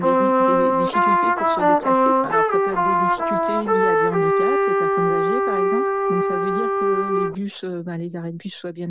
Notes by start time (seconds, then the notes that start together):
0.01 C4
0.92 F4
1.37 E4
1.59 D4
1.83 C4
2.31 A4
2.50 G4
2.75 F4
3.19 E4
3.67 A4
4.12 G4